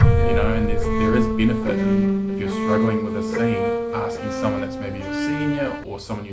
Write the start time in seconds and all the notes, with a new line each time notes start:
0.00 A#3
0.83 A3
1.68 G3
2.50 A3
3.35 A#3
4.17 C4
5.00 D4